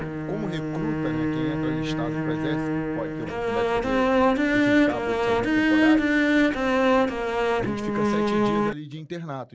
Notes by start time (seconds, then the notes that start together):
0.00 D#3
3.28 A#3
3.83 C4
4.36 D4
4.90 A#3
5.44 D#4
5.98 D4
6.54 C4
7.08 A#3
7.65 G#3